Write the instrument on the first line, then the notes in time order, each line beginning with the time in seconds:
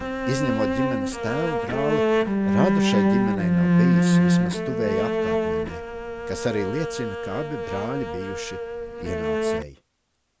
cello
0.00 C4
1.12 A#3
1.71 A3
2.25 G3
3.38 F3
4.53 A3
5.68 A#3
9.05 A3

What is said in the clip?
Izņemot ģimenes tēva brāli, radu šai ģimenei nav bijis, vismaz tuvēja apkārtnē ne, kas arī liecina, ka abi brāļi bijuši ienācēji.